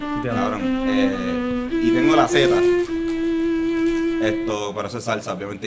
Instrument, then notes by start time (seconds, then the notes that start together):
viola
0.00 D4
0.28 B3
0.59 C4
1.12 B3
1.70 E4
2.28 F4
2.88 E4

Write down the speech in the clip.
Entiendo. Cabrón. Eh, y tengo la Z. Esto, pero eso es salsa, obviamente.